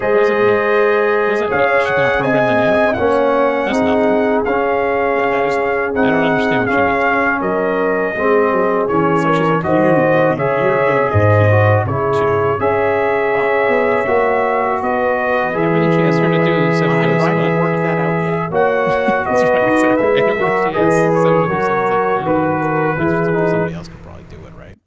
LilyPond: <<
  \new Staff \with { instrumentName = "trumpet" } { \time 4/4 \tempo 4 = 81 dis''2 f''8 fis''8 gis''4 | fis''2 f''2 | fis''4 f''4 dis''2 | cis''4 dis''4 e''4 dis''4 |
cis''4 e''2. | dis''4 e''2.~ | e''4 fis''4 dis''4 e''4 | dis''8 cis''4. b'2 | }
  \new Staff \with { instrumentName = "horn" } { \time 4/4 c''2 cis''4 dis''4 | cis''4 gis'2.~ | gis'2 ais'4 gis'4~ | gis'8 ais'8 c''4 cis''4 c''4 |
gis'4 cis''2. | b'1~ | b'4 cis''4 b'4. ais'8 | b'4 ais'4 b'8 ais'8 gis'4 | }
  \new Staff \with { instrumentName = "trombone" } { \time 4/4 gis'1 | cis'4 dis'4 cis'2 | dis'4 cis'2 c'4 | cis'4 fis'4 gis'4. fis'8 |
e'4 gis'2 fis'4~ | fis'4 gis'2.~ | gis'4 fis'2 e'8 fis'8 | gis'4 fis'2 e'8 dis'8 | }
  \new Staff \with { instrumentName = "tuba" } { \time 4/4 gis2 cis'4 c'4 | ais4 c'4 cis'2 | c'4 cis'4 fis4 gis8 fis8 | e4 dis4 cis4 gis,4 |
cis4 cis'4. b8 ais4 | b4 e2.~ | e4 ais4 b8 dis'8 gis8 fis8 | e4 fis4 dis4 e4 | }
>>